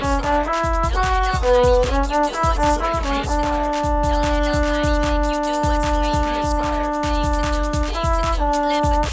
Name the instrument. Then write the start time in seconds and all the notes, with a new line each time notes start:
trombone
0.00 C#4
0.23 D4
0.46 E4
0.95 F#4
1.41 B3
1.88 C#4
2.09 D4
2.33 E4
2.56 D4
2.79 E4
3.03 C#4
3.27 D4
7.93 E4
8.38 D4